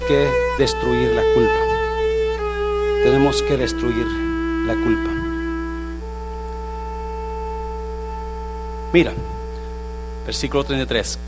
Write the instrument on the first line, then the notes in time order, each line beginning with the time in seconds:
violin
0.01 B4
0.59 A4
2.38 G#4
3.61 E4
5.99 A4